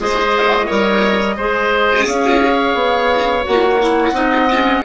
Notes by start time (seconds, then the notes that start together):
0.00 G#3 G#4 C5 D#5
0.66 G3 A#4 C#5
1.36 G#3 G#4 C5
2.05 C#4 C#5 F5
2.74 B3
3.43 A#3 F#4 F#5
3.79 E4
4.12 C4 D#4 D#5
4.51 C#4